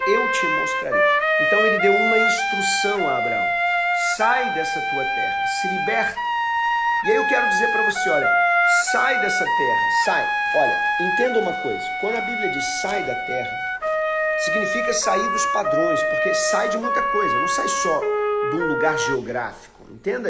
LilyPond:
\new Staff \with { instrumentName = "trumpet" } { \time 4/4 \tempo 4 = 100 c''4. d''8 dis''4 f''4 | g''4 f''2 g''4~ | g''2~ g''16 ais''4. gis''16~ | gis''4~ gis''16 fis''8 f''4 fis''4 ais''16~ |
ais''8. gis''2 fis''4~ fis''16~ | fis''2. dis''4~ | dis''4 cis''4 dis''2 | cis''2 gis'4 ais'4 | }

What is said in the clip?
eu te mostrarei. Então ele deu uma instrução a Abraão: sai dessa tua terra, se liberta. E aí eu quero dizer para você, olha, sai dessa terra, sai. Olha, entenda uma coisa: quando a Bíblia diz sai da terra, significa sair dos padrões, porque sai de muita coisa, não sai só de um lugar geográfico. Entenda